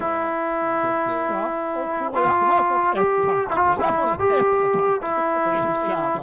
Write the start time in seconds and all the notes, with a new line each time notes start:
0.00 E4
2.14 F4
2.96 G4
3.49 E4
3.56 F4
3.79 E4
4.19 G4
5.01 E4